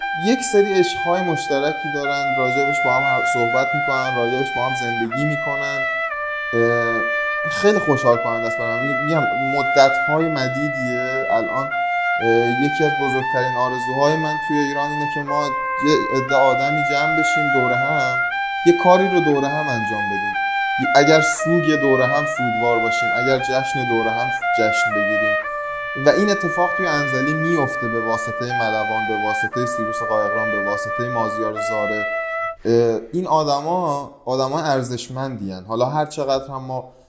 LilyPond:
\new Staff \with { instrumentName = "trumpet" } { \time 4/4 \tempo 4 = 59 g''2 f''2 | g''4 e''4 d''2 | e''4 f''4 e''4. f''8 | g''4 a''2 c''4 |
f''2 g''4 gis''4 | g''8 f''8 dis''4 f''4 g''4 | f''8 dis''8 d''2. | g''4 d''2 e''4 | }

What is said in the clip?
یک سری عشقهای مشترکی دارن راجبش با هم صحبت می‌کنن راجبش با هم زندگی می‌کنن. خیلی خوشحال کننده است برام. میگم مدت های مدیدیه. الان یکی از بزرگترین آرزوهای من توی ایران اینه که ما یه عده آدمی جمع بشیم دوره هم یه کاری رو دوره هم انجام بدیم. اگر سوگ دوره هم سوگوار باشیم اگر جشن دوره هم جشن بگیریم. و این اتفاق توی انزلی میفته به واسطه ملوان به واسطه سیروس قایقران به واسطه مازیار زاره. این آدما آدما ارزشمندی حالا هر چقدر هم ما